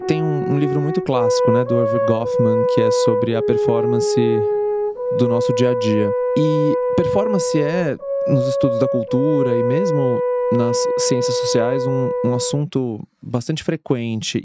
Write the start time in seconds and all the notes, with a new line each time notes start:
0.00 F#4
1.12 B4
1.65 C#5
2.21 B4
3.29 G#4
4.95 B4
7.99 C#5
9.07 B4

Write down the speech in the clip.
Tem um, um livro muito clássico, né, do Irving Goffman, que é sobre a performance do nosso dia a dia. E performance é, nos estudos da cultura e mesmo nas ciências sociais, um, um assunto bastante frequente.